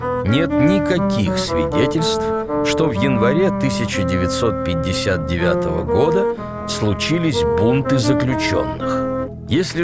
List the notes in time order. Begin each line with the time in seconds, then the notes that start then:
0.00 B3
0.25 C#4
0.49 D4
0.96 G3
1.25 F#3
1.47 E3
1.70 D3
1.96 A3
2.46 D3
2.93 G3
3.91 C4
5.38 F3
5.86 A#3
6.36 G#3
7.32 A#3
7.83 C4
8.02 D4
8.29 D#4
8.78 C4